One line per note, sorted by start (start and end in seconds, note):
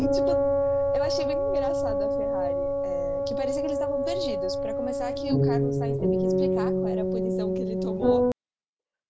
0.00 5.32 C#4
5.32 5.99 C#3
6.01 8.01 F#3
8.02 8.32 B3